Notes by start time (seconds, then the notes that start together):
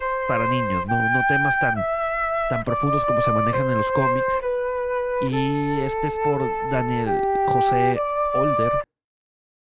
0.00 C5
0.87 G5
1.75 E5
2.66 D5
3.52 C5
4.41 B4
5.31 A4
7.05 G4
7.95 D5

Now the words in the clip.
para niños, no, no temas tan, tan profundos como se manejan en los cómics. Y este es por Daniel José Older,